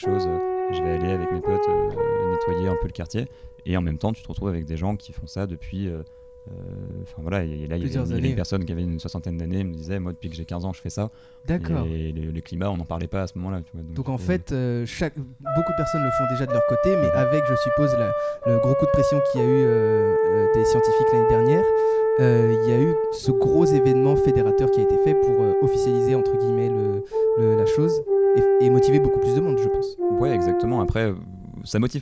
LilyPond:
\new Staff \with { instrumentName = "horn" } { \time 4/4 \tempo 4 = 62 fis'4. gis'8 ais'4 b'4~ | b'1~ | b'1~ | b'1 |
e''4 d''2 cis''4 | a'1 | g'1 | a'4 g'2 f'4 | }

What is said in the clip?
chose, je vais aller avec mes potes euh, nettoyer un peu le quartier. Et en même temps, tu te retrouves avec des gens qui font ça depuis. euh, euh, Enfin voilà, et là, il y avait, une personne qui avait une soixantaine d'années, me disait, moi, depuis que j'ai 15 ans, je fais ça. D'accord. Et le, le climat, on n'en parlait pas à ce moment-là. Donc en fait, euh, chaque, beaucoup de personnes le font déjà de leur côté, mais Mhm. avec, je suppose, la- le gros coup de pression qu'il y a eu euh, euh, des scientifiques l'année dernière, il y a eu ce gros événement fédérateur qui a été fait pour officialiser, entre guillemets, le, le- la chose et, et motiver beaucoup plus de monde, je pense. Ouais, exactement. Après, ça motive